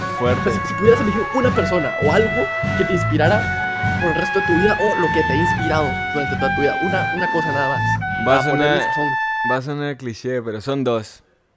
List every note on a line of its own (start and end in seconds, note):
0.00 1.54 C#5
1.54 3.14 E5
3.20 3.99 F#5
3.99 4.78 G#5
4.78 5.57 A5
5.57 6.37 F#5
6.38 7.17 G5
7.17 7.97 A5
8.00 8.78 F#5
8.78 9.57 A5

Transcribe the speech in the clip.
O Fuerte. sea, si, si pudieras elegir una persona o algo que te inspirara por el resto de tu vida o lo que te ha inspirado durante toda tu vida, una, una cosa nada más. Va a sonar-. Va a sonar cliché, pero son dos.